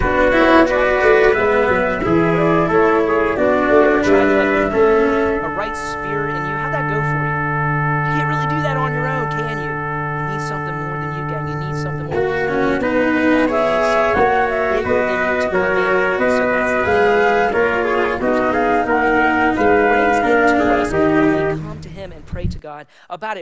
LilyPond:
<<
  \new Staff \with { instrumentName = "flute" } { \time 4/4 \tempo 4 = 89 b'8 cis''8 d''4 e''4. d''8 | cis''4 d''4 e''2 | fis''1~ | fis''1~ |
fis''1 | e''4 fis''8 e''8 dis''4 cis''4 | dis''4 f''4 cis''4 dis''8 f''8 | fis''4 f''2 dis''4 | }
  \new Staff \with { instrumentName = "trumpet" } { \time 4/4 fis'4 b'2 gis'4 | a'8 gis'8 fis'4 b'4 a'4~ | a'1~ | a'1~ |
a'2 fis'4 b'4 | cis''2 b'4 ais'4 | b'2 ais'8 gis'8 fis'8 gis'8 | ais'4 b'4 ais'8 gis'8 g'4 | }
  \new Staff \with { instrumentName = "cello" } { \time 4/4 d'8 e'8 fis'4 b4 e'4~ | e'4 d'2 cis'4 | d'1~ | d'1~ |
d'2 fis'8 cis'8 dis'4 | gis'4 fis'2.~ | fis'4 gis'4 f'4 dis'4~ | dis'2 d'4 dis'4 | }
  \new Staff \with { instrumentName = "tuba" } { \time 4/4 b4. a8 gis8 fis8 e4 | a4 b8 a8 g4 a4 | d1~ | d1~ |
d2 ais4 b4~ | b4 ais4 b4 fis4 | b4 gis4 ais4 b4 | ais4 gis4 ais4 dis4 | }
>>